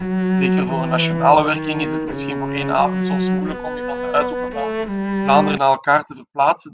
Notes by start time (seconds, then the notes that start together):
0.00 F#3
0.68 E3
1.38 D#3
2.12 C#3
2.77 F#3
3.52 B3
4.52 A3
4.87 G3